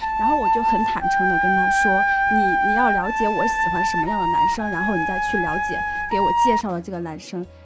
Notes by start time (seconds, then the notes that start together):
0.00 A5
1.00 G5
3.03 A5
4.05 A#5
4.58 G#5
6.09 A#5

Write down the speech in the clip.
然后我就很坦诚的跟她说，你你要了解我喜欢什么样的男生，然后你再去了解给我介绍的这个男生。